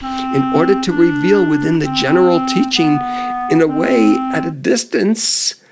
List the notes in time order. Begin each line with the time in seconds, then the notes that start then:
0.01 C4
0.87 D4
1.82 C4
2.73 B3
3.65 C4